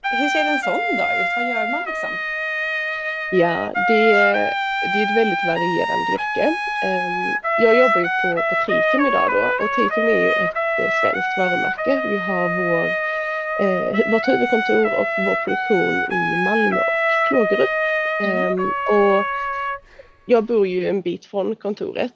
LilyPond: \new Staff \with { instrumentName = "trumpet" } { \time 4/4 \tempo 4 = 97 g''4 f''2 dis''4~ | dis''2 f''4 g''4~ | g''4 ais''4 gis''2 | e''4 fis''8 e''8 dis''8 cis''8 b'8 cis''8 |
dis''4 e''4 fis''4 dis''4~ | dis''2~ dis''8 e''8 fis''4 | e''4 fis''4 gis''4 e''4 | dis''2 cis''2 | }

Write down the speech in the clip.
hur ser en sån dag ut? Vad gör man liksom? Ja, det, det är ett väldigt varierande yrke. Ehm, jag jobbar ju på, på Trikem idag då och Trikem är ju ett eh, svenskt varumärke. Vi har vår, eh, vårt huvudkontor och vår produktion i Malmö och Klågerup. Mm. Um, och jag bor ju en bit från kontoret.